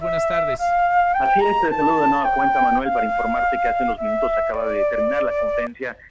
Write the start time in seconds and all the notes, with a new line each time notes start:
0.00 E5
0.58 F5
1.13 G5
1.40 A#5
1.70 A5
2.24 G5
2.83 F5
3.96 E5
4.54 D5